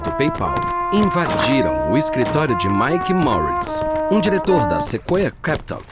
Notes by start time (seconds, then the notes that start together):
0.00 E4
0.46 F4
1.25 D#4
2.48 F4
2.89 F#4
3.29 F4
3.66 D#4
4.48 D4